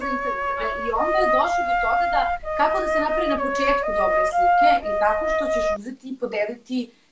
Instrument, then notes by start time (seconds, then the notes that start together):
flute
0.00 C#5
0.95 D#5
1.42 F5
2.42 D#5
3.37 C#5
3.82 D#5
4.31 F5
4.81 D#5